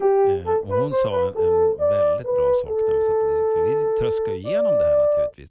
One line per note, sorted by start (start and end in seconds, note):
0.00 0.44 G4
0.44 0.67 A4
0.69 0.90 B4
0.90 1.11 C5
1.11 1.33 B4
1.35 1.79 A4
1.79 2.23 D5
2.24 2.65 B4
2.65 4.43 A4
4.44 5.33 D5